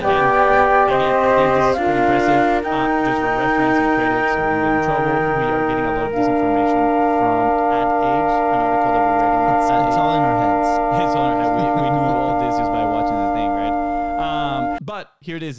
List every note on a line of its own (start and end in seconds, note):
0.00 0.87 B3
0.00 1.75 G4
0.00 0.89 D5
0.00 0.88 G5
0.89 1.76 C4
0.89 1.76 C5
0.89 1.73 D#5
1.73 2.63 D4
1.73 2.61 F4
1.73 14.78 A#4
1.73 2.60 F5
2.61 6.09 D#4
2.61 4.37 D#4
2.61 6.11 G5
4.37 6.09 D#3
6.09 14.78 A#3
6.09 14.78 D4
6.09 14.78 F5